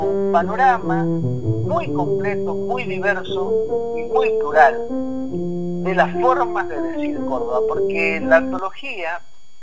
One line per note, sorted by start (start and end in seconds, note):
0.00 0.40 G3
0.40 0.81 F#3
0.82 1.21 E3
1.21 1.42 B2
1.43 1.63 A2
1.63 1.84 F#3
1.86 2.04 D3
2.04 2.84 G3
2.84 3.25 F#3
3.28 3.45 G3
3.45 3.66 A3
3.68 4.08 A#3
4.08 4.49 A3
4.51 4.88 A#3
4.88 5.29 C4
5.31 6.13 F3
6.13 6.74 F4
6.75 6.93 E4
6.93 7.14 D4
7.16 7.36 C4
7.36 7.53 A#3
7.53 7.73 A3
7.75 8.15 G3
8.20 8.59 C4